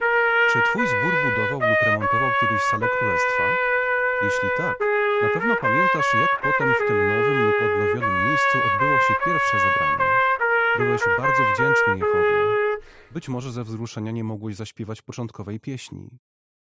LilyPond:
\new Staff \with { instrumentName = "trumpet" } { \time 4/4 \tempo 4 = 150 ais'2 b'2 | dis''4 cis''2 b'4~ | b'1 | gis'4. ais'8 c''4 cis''4 |
c''8 ais'8 gis'2. | cis''2 c''4 cis''4~ | cis''4 c''4 ais'4 gis'8 ais'8 | c''4 ais'4 gis'2 | }